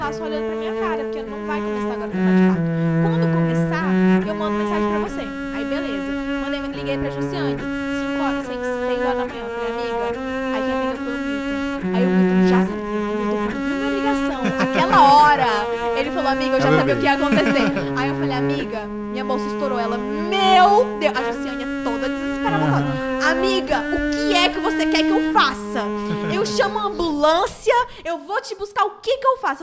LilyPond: \new Staff \with { instrumentName = "cello" } { \time 4/4 \tempo 4 = 71 a4. gis4 fis8 e4~ | e8 fis8 gis4 cis'2 | cis4 cis'4 b4 ais4 | c'4 cis'4 fis4 gis4 |
cis'4 c'4 ais4 c'4 | cis'4 cis4 gis2~ | gis4 ais16 cis'4.~ cis'16 c'4 | d'4 dis'4 gis2 | }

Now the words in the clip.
lá só olhando pra minha cara, porque não vai começar agora o trabalho de parto. Quando começar, eu mando mensagem pra você. Aí, beleza. Mandei, liguei pra Jussiane, 5 horas, 6, horas da manhã. Falei, amiga. Aí quem atendeu foi o Milton. Aí o Milton já sabia. O Milton, quando viu minha ligação, aquela hora, ele falou, amiga, eu É já o sabia o bebê. que ia acontecer. Aí eu falei, amiga, minha bolsa estourou. Ela, meu Deus. A Jussiane é toda desesperada. Toda. Amiga, o que é que você quer que eu faça? Eu chamo a ambulância, eu vou te buscar, o que que eu faço?